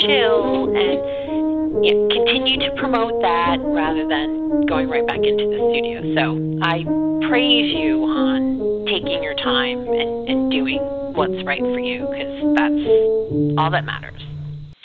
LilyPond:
\new Staff \with { instrumentName = "tuba" } { \time 4/4 \tempo 4 = 140 gis8 ais8 c'8 gis8 cis'4 dis'4 | gis4 ais8 c'8 cis'8 c'8 ais4 | c'8 d'8 dis'4. d'8 c'8 ais8 | gis4 ais4 dis2 |
dis'4 d'4 dis'4 c'4 | gis4 cis'4 b4 ais4 | c'4 cis'4 fis4 b4 | cis'4 d'4 a4 d4 | }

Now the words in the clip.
chill and you know, continue to promote that rather than going right back into the studio." So I praise you on taking your time and and doing what's right for you because that's all that matters.